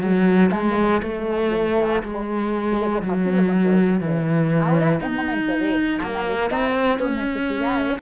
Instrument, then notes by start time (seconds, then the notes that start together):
cello
0.00 F#3
0.51 G#3
1.02 A3
2.03 G#3
3.01 F#3
4.00 E3
5.00 D#4
6.02 A#3
6.50 C4
6.99 C#4